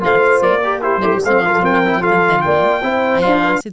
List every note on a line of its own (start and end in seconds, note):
0.00 0.40 A3
0.00 0.60 F4
0.00 0.63 C5
0.00 0.41 F5
0.40 1.00 A#3
0.40 0.81 D5
0.63 0.81 G4
0.63 0.82 A#4
0.81 1.01 E4
0.81 1.00 G4
0.81 1.23 C5
1.00 1.12 A3
1.00 1.20 E4
1.00 1.22 G4
1.15 1.25 G3
1.24 1.41 A3
1.24 1.44 C4
1.24 1.44 C5
1.24 1.64 F5
1.41 1.61 F3
1.41 1.84 F4
1.41 1.53 A#4
1.53 1.62 A4
1.61 2.01 C4
1.61 2.01 A#4
1.61 2.02 G5
1.85 2.01 E4
2.01 2.41 F3
2.01 2.81 F4
2.01 2.41 A4
2.01 2.41 F5
2.41 2.82 A#3
2.41 2.83 D5
2.41 3.21 G5
2.82 3.22 C4
2.82 3.22 E4
2.82 3.43 C5
3.21 3.61 D4
3.21 3.61 F4
3.21 3.61 F5
3.43 3.61 B4